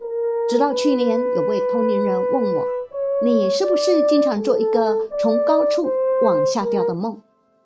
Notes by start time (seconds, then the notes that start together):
0.00 A#4
0.69 B4
2.91 C#5
3.62 D5
4.35 A4
5.10 D5
5.83 C5
6.61 A#4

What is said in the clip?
直到去年，有位同龄人问我：“你是不是经常做一个从高处往下掉的梦？”